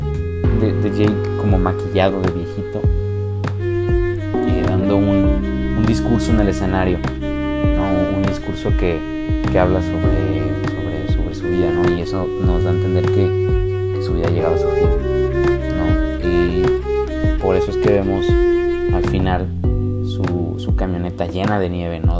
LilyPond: \new Staff \with { instrumentName = "viola" } { \time 4/4 \tempo 4 = 100 gis'1~ | gis'2 f'4 dis'4 | d'4 dis'2. | d'2 dis'2~ |
dis'2. f'4 | fis'1 | gis'4 fis'8 f'8 dis'4 f'8 fis'8 | gis'8 dis'8 gis'8 fis'8 f'2 | }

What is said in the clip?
de, Jake como maquillado de viejito, eh, dando un, un discurso en el escenario, ¿no? un discurso que, que habla sobre, sobre, sobre su vida, ¿no? Y eso nos da a entender que, su vida ha llegado a su fin, ¿no? Y por eso es que vemos al final su, su camioneta llena de nieve, ¿no?